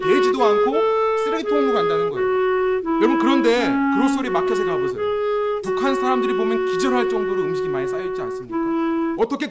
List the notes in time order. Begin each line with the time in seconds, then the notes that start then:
0.00 F#4
0.35 G#4
0.70 A4
1.42 G#4
2.12 F#4
2.82 E4
3.54 C#4
4.23 F#4
4.93 G#4
5.62 F#4
8.49 E4